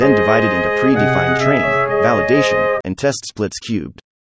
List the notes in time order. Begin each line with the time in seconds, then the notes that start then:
0.00 G#3 G#4 C5 D#5
0.92 C3 D#5 F#5
1.40 C#3 E5
1.62 C#5
1.87 G#3 D#5
2.34 C5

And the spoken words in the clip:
then divided into predefined train, validation, and test splits cubed.